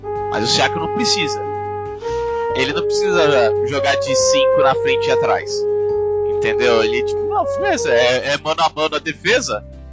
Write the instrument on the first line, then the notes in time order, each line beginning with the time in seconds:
horn
0.02 G#4
2.01 A#4
2.70 G#4
3.74 C#5
4.06 C5
4.72 A#4
5.40 G#4
7.40 C#5
7.75 A#4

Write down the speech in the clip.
Mas o Siakam não precisa. Ele não precisa jogar de 5 na frente e atrás. Entendeu? Ele, tipo, não, beleza, é, é mano a mano a defesa,